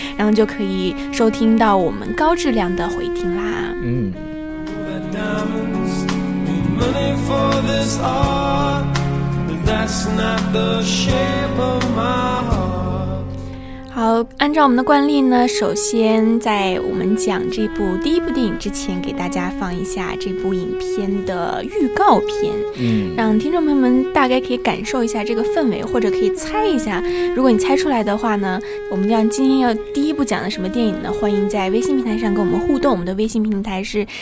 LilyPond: \new Staff \with { instrumentName = "viola" } { \time 4/4 \tempo 4 = 58 cis'2 f'2 | dis'4 cis'2.~ | cis'4 c'2.~ | c'2 gis'2 |
fis'4 e'4 cis'4 fis'4~ | fis'4 gis'4 fis'2 | gis'4 fis'8 dis'8 f'8 fis'8 gis'4~ | gis'4. dis'8 gis'8 fis'8 f'4 | }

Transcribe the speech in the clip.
然后就可以收听到我们高质量的回听啦。嗯。好，按照我们的惯例呢，首先在我们讲这部第一部电影之前，给大家放一下这部影片的预告片，嗯，让听众朋友们大概可以感受一下这个氛围，或者可以猜一下。如果你猜出来的话呢，我们要今天要第一部讲的什么电影呢？欢迎在微信平台上跟我们互动。我们的微信平台是